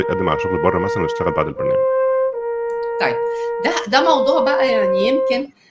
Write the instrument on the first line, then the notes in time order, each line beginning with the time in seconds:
horn
0.00 A#4
1.55 C5
2.33 A#4
3.91 C5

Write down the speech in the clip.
يقدم على شغل بره مثلا ويشتغل بعد البرنامج؟ طيب ده ده موضوع بقى يعني يمكن